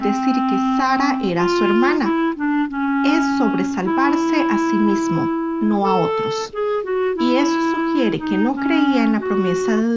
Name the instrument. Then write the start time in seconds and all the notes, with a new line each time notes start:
clarinet
0.00 C4
1.35 F4
2.01 E4
2.35 D4
2.68 C#4
3.82 E4
5.81 A4
6.52 G#4
6.83 F#4
7.15 E4
8.16 D#4
8.53 C#4
9.18 F#4